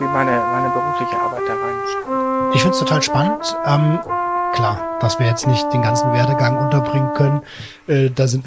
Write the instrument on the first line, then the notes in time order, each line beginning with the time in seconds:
trombone
0.00 F4
1.36 G4
2.05 C4
3.06 D4
3.38 E4
4.08 F4
4.75 E4
5.42 D4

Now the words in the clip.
wie meine, meine berufliche Arbeit da reinspielt. Ich finde es total spannend. Ähm, klar, dass wir jetzt nicht den ganzen Werdegang unterbringen können, äh, da sind